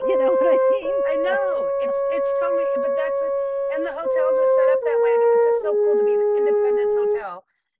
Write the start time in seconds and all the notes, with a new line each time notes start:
0.00 C5
0.82 C#5
4.03 C5
4.81 A#4
5.60 G#4